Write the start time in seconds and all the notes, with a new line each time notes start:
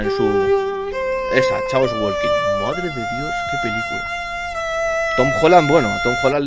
0.02 G4
0.92 C5
1.82 D5
2.72 F5
4.54 E5
5.44 F5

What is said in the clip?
en su... Esa, Chaos Walking. Madre de Dios, qué película. Tom Holland, bueno, a Tom Holland